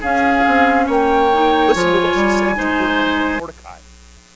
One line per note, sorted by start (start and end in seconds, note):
0.00 0.45 C#4
0.00 1.29 C#4
0.00 0.85 G#4
0.00 0.87 F5
0.47 0.87 C4
0.86 1.72 A#3
0.86 2.55 C#5
0.86 1.74 G5
1.33 1.74 D#4
1.74 2.14 F3
1.74 2.55 F4
1.74 3.40 G#5
2.14 2.57 G3
2.55 3.40 G#3
2.55 3.39 D#4
2.55 3.40 C5